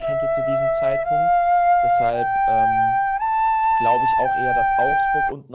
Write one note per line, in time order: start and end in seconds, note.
0.00 1.04 E5
1.04 2.11 F5
2.11 3.18 G5
3.18 4.24 A5
4.24 5.31 G5